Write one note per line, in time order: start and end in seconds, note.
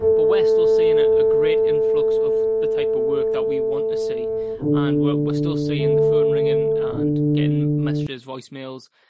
0.00 4.58 A3
4.62 5.77 D3
5.77 6.92 A3
6.94 8.07 D3